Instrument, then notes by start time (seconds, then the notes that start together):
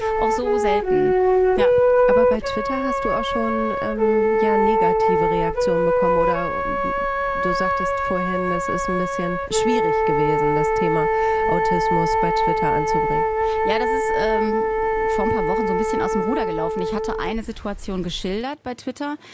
flute
0.00 A4
0.42 G#4
0.82 F#4
1.56 B4
2.42 C#5
3.97 A4
5.54 B4
6.33 C#5
9.50 A4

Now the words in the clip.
auch so selten. Ja. Aber bei Twitter hast du auch schon ähm, ja negative Reaktionen bekommen oder Du sagtest vorhin, es ist ein bisschen schwierig gewesen, das Thema Autismus bei Twitter anzubringen. Ja, das ist ähm, vor ein paar Wochen so ein bisschen aus dem Ruder gelaufen. Ich hatte eine Situation geschildert bei Twitter